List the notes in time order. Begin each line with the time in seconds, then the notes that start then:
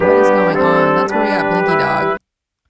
0.00 G3 B3 D4 G4
0.53 C4 A4
1.07 D4 G4 B4
1.67 E4